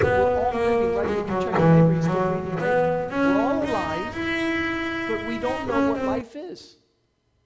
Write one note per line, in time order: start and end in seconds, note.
0.02 0.52 B3
0.52 1.03 A#3
1.06 1.28 G#3
1.28 1.54 F#3
1.57 2.07 E3
2.07 2.58 F#3
2.59 3.10 B3
3.10 3.62 C#4
3.63 4.13 D#4
4.13 5.42 E4
5.42 5.68 D#4
5.70 5.95 C#4
5.95 6.21 C4